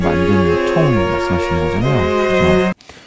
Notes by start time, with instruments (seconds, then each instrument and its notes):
0.00 cello C#4, viola F4, violin G#4 C#5
0.47 cello C4
0.94 cello A#3, violin A#4
1.80 cello G#3, viola F#4, violin C5 D#5
2.29 cello F#3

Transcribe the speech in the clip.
만든 청 말씀하시는 거잖아요. 그죠?